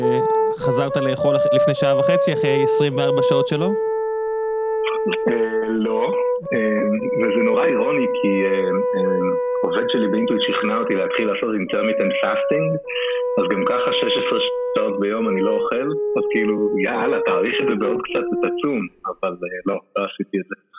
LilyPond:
\new Staff \with { instrumentName = "horn" } { \time 4/4 \tempo 4 = 103 a'4 b'8 cis''8 d''4 cis''4 | a'4 b'4 a'2~ | a'2 b'4 cis''4 | b'1~ |
b'1 | cis''2 b'2~ | b'2 ais'4 gis'4~ | gis'4 ais'4 gis'8 fis'8 f'4 | }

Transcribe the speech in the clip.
חזרת לאכול לפני שעה וחצי אחרי 24 שעות שלו? אה, לא, אה, וזה נורא אירוני כי אה, עובד שלי באינטואיט שכנע אותי להתחיל לעשות intermittent fasting, אז גם ככה 16 שעות ביום אני לא אוכל, אז כאילו יאללה תאריך את זה בעוד קצת ותצום, אבל לא, לא עשיתי את זה.